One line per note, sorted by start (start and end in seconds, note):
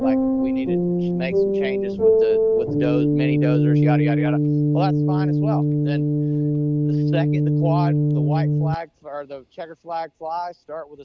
0.00 0.65 C4
0.65 1.30 F3
1.30 1.98 G3
1.98 2.66 A3
2.67 8.74 D3